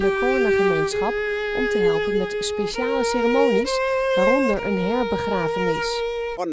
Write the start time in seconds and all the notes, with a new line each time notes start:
0.00 G4
0.91 G#4
2.73 A#4
3.64 C5
4.56 A#4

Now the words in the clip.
de Corna-gemeenschap om te helpen met speciale ceremonies, waaronder een herbegrafenis. On